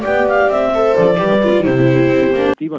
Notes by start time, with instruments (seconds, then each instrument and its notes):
0.00 double bass B3, viola G4, horn D5, clarinet G5
0.27 clarinet F5
0.48 double bass C4, clarinet E5
0.74 viola A4, horn C5
0.95 double bass F3, clarinet D5
1.16 double bass G3, viola G4, horn B4
1.43 viola F4
1.64 double bass C3, viola E4, horn G4, clarinet C5
2.08 double bass C4
2.32 double bass A#3, viola D4